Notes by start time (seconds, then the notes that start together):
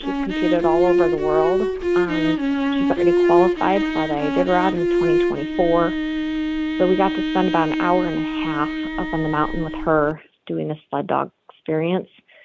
0.02 C#4
0.29 D#4
0.59 F4
1.17 F#4
1.82 F4
2.08 D#4
2.37 C#4
2.96 F4
3.56 D#4
4.18 C#4
4.46 D#4
4.77 F4
5.34 D#4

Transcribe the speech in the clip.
She's competed all over the world. Um, she's already qualified for the Iditarod in 2024. So we got to spend about an hour and a half up on the mountain with her doing the sled dog experience.